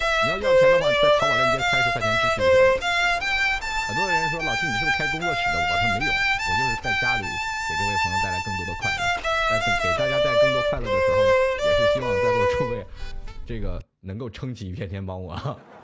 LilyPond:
\new Staff \with { instrumentName = "violin" } { \time 4/4 \tempo 4 = 150 e''4 c''4 d''4 e''4 | f''4 e''4 c''4 f''4 | g''4 a''2 g''4~ | g''4 f''2 g''4 |
a''4 g''4 a''2~ | a''2 g''8 f''8 e''4 | f''8 e''8 d''2 c''4~ | c''4 d''4 b'2 | }